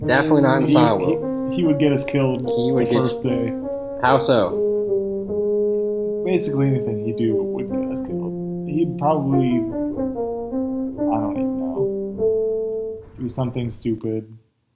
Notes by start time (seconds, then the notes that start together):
0.01 D#3
0.81 A#3
1.21 C4
1.61 C#4
2.44 A#3
3.27 C4
3.62 C#4
4.07 A#3
4.49 G#3
4.86 G3
5.28 G#3
7.28 G3
7.70 C4
8.08 F3
9.32 F4
9.50 E4
9.71 D4
9.95 C4
10.15 A#3
10.51 C4
10.97 D4
11.34 C4
11.75 G3
12.17 A3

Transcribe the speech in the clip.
Definitely not in he, Silent he, he would get us killed He the would get. first day. How so? Basically, anything he do would get us killed. He'd probably, I don't even know, do something stupid.